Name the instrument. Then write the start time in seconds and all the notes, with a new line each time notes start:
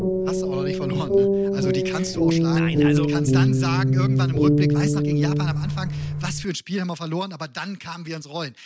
tuba
0.00 F#3
1.08 G3
1.60 F#3
2.16 E3
2.74 D3
3.25 C3
4.35 D3